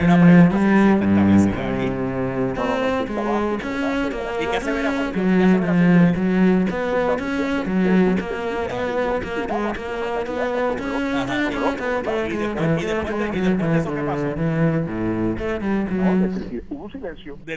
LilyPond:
\new Staff \with { instrumentName = "cello" } { \time 4/4 \tempo 4 = 117 f4 g4 g,4 c4~ | c4 c'4 gis4 cis'4 | ais4 cis'4 fis4 f4 | fis4 b4 cis'4 fis4 |
ais4 b4 ais8 gis8 ais4 | b4 cis'4 d'8 cis'8 b8 a8 | gis8 e8 a8 gis8 fis8 e8 d4 | e4 a,4 a8 g8 fis4 | }